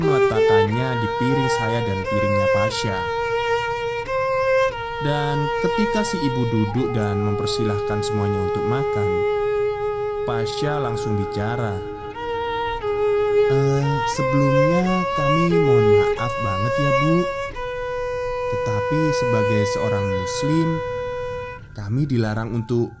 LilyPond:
\new Staff \with { instrumentName = "violin" } { \time 4/4 \tempo 4 = 89 g'8 a'8 ais'2 c''4 | ais'2 c''4 ais'4~ | ais'2 gis'2~ | gis'1~ |
gis'2 ais'4 gis'4~ | gis'8 ais'8 c''4 cis''4 gis'4 | cis''2 b'2~ | b'1 | }